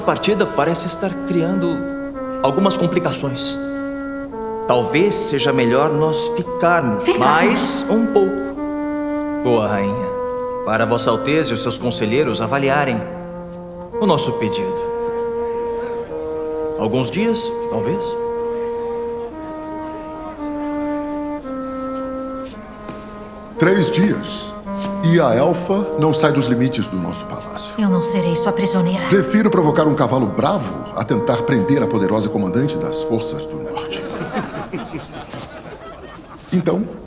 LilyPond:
\new Staff \with { instrumentName = "bassoon" } { \time 4/4 \tempo 4 = 56 e'4 cis'4 c'4 cis'4 | a4 ais4 b4 cis'4 | d'4 b4 c'4 f4~ | f4 ais2 dis4 |
ais2 dis'4 d'4 | c'4 gis4 ais8 gis8 g8 f8 | dis4 gis4 ais4 c'8 ais8 | gis4 ais4 dis2 | }